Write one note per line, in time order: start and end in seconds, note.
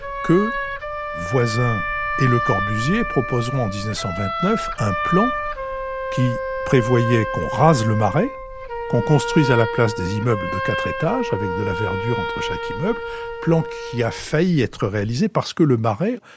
0.00 0.79 C#5
0.80 3.96 D5
3.96 4.75 E5
4.77 5.56 D5
5.56 8.68 C5
8.68 10.26 A#4
10.27 11.06 C5
11.06 14.22 A#4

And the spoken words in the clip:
que Voisin et Le Corbusier proposeront en 1929 un plan qui prévoyait qu'on rase le marais, qu'on construise à la place des immeubles de quatre étages avec de la verdure entre chaque immeuble, plan qui a failli être réalisé parce que le Marais